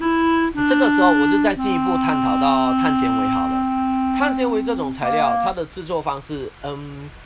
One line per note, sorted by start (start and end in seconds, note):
0.00 0.52 E4
0.54 1.55 D4
1.55 4.97 C4
5.00 5.53 A#3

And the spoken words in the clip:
这个时候我就再进一步探讨到碳纤维好了。碳纤维这种材料，它的制作方式，嗯。